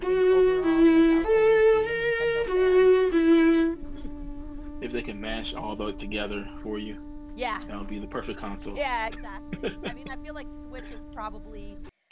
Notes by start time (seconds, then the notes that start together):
0.02 F#4
0.63 E4
1.24 A4
1.84 A#4
2.47 F#4
3.12 E4
3.74 D4